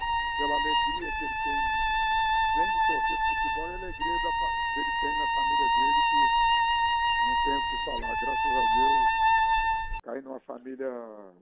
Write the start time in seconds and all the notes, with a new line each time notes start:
0.00 A#5
1.01 A5
4.00 A#5
8.02 A5